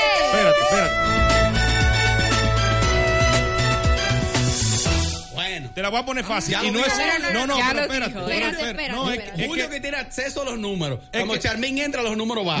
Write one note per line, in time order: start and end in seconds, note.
0.00 0.75 D5
0.75 1.51 E5
1.53 2.29 F#5
2.29 4.56 E5
4.56 12.14 F#5